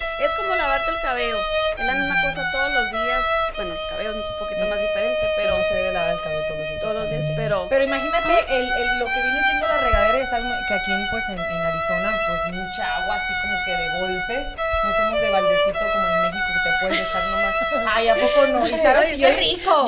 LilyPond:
\new Staff \with { instrumentName = "violin" } { \time 4/4 \tempo 4 = 103 e''2 dis''4 g''4 | fis''4 e''4 dis''2~ | dis''1~ | dis''4. e''4 fis''4 g''8~ |
g''8 e''4 fis''2 e''8~ | e''4. fis''2~ fis''8~ | fis''4 e''4 d''4 e''4 | fis''4 e''2 d''4 | }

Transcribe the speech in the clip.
Es como lavarte el cabello. Es la misma cosa todos los días. Bueno, el cabello es un poquito más diferente, Pero no se debe lavar el cabello todos los días. Todos los días, pero- Pero imagínate el, el- lo que viene siendo la regadera, ya saben que aquí en, pues, en, en Arizona, pues mucha agua así como que de golpe. No somos de baldecito como en México que te puedes echar nomás. Ay, ¿a poco no? Y sabes que yo, Qué rico.